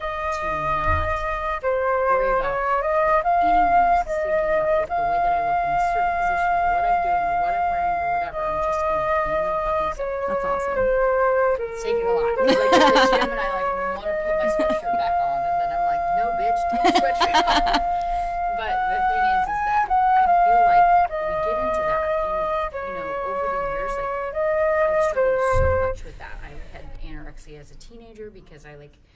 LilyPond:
\new Staff \with { instrumentName = "flute" } { \time 4/4 \tempo 4 = 74 dis''2 c''4 cis''8 dis''8 | f''4 dis''4 f''2~ | f''2~ f''16 dis''4.~ dis''16~ | dis''16 cis''4 c''4 ais'4 c''8.~ |
c''16 cis''4 dis''4 f''4.~ f''16~ | f''2. fis''4 | gis''8 fis''8 f''4 dis''2 | cis''2 dis''4 c''4 | }